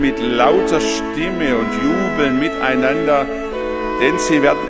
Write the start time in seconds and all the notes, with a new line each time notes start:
0.00 A3 C#4 E4 A4
1.16 G#3 B3 E5
2.34 A3 C#4 A4
3.51 D#4 F#4 B4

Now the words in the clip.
mit lauter Stimme und jubeln miteinander, denn sie werden